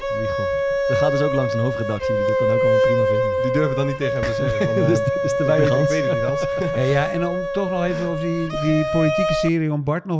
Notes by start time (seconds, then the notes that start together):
0.00 C#5
1.99 C5
3.99 C#5
8.49 D#5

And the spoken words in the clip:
Wiegel. Dat gaat dus ook langs een hoofdredactie die dat dan ook allemaal prima vinden. Die durven dan niet tegen hem te zeggen. Van, Dus het is te weinig ik weet het niet, Hans. Ja, ja, en om toch nog even over die, die politieke serie, om Bart nog